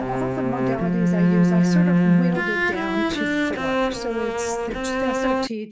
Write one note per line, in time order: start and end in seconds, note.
0.00 0.78 C3
0.80 2.35 F3
2.35 2.74 F4
2.74 3.13 E4
3.14 3.53 D4
3.56 3.92 C4
3.92 4.70 A#3
4.74 5.47 C4